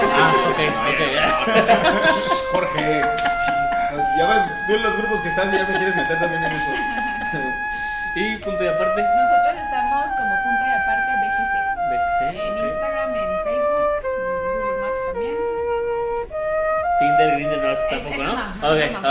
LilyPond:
\new Staff \with { instrumentName = "flute" } { \time 4/4 \tempo 4 = 107 c''4 cis''4 dis''8 cis''8 c''4~ | c''4 f''2 g''4 | gis''1~ | gis''2. dis''4 |
f''4 gis''4 g''2~ | g''4 f''4 dis''2 | d''4 c''2 ais'4~ | ais'4 dis''4 f''4 dis''4 | }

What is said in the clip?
Ah, ok, ok. Jorge, chingado. ya ves, tú en los grupos que estás ya me quieres meter también en eso. Y punto y aparte, Nosotros estamos como punto y aparte BGC. BGC, en. Instagram, en Facebook, Google Maps también. Tinder, Grinder, no, eso Es- tampoco, ¿no? no, no, Ok, no.